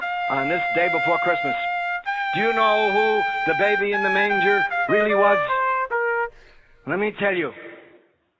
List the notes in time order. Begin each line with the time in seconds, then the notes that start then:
0.00 F5
2.04 G5
3.91 G#5
4.29 G5
4.70 F5
4.88 D#5
5.09 D5
5.48 C5
5.90 A#4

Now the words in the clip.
on this day before Christmas. Do you know who the baby in the manger really was? Let me tell you.